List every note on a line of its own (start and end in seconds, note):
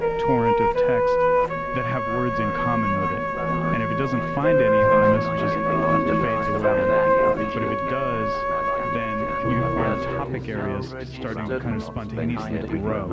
0.00 0.73 A#4
0.74 1.47 B4
1.48 4.41 C#5
4.43 5.14 C5
5.14 6.61 C#5
6.62 7.35 C5
7.35 10.23 C#5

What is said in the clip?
torrent of text that have words in common with it. And if it doesn't find any, then the message just fades away. But if it does, then you find topic areas starting to kind of spontaneously to grow.